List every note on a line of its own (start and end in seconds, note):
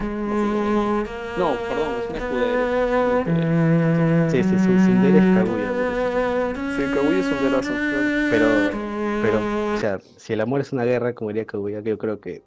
0.00 1.05 G#3
1.05 2.14 A#3
2.19 3.26 B3
3.26 4.35 E3
4.37 5.46 F#3
5.46 6.55 B3
6.55 7.63 C#4
7.63 8.72 D4
8.72 9.81 G#3